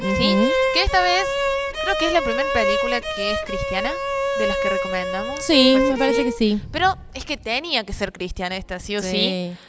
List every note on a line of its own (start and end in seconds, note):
0.00 0.86 C5
0.87 1.73 C#5
1.74 2.15 D#5
2.15 3.01 C#5
3.02 3.45 D#5
3.46 5.50 C#5
5.50 5.94 C5
5.95 6.38 A#4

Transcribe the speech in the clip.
¿sí? Que esta vez creo que es la primera película que es cristiana de las que recomendamos. Sí, Parece me parece que sí. Pero es que tenía que ser cristiana esta, sí o sí.